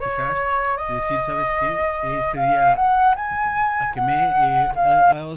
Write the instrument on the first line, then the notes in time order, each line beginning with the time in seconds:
flute
0.00 C#5
0.77 D#5
2.35 F5
2.75 F#5
3.15 G#5
3.94 F#5
4.75 F5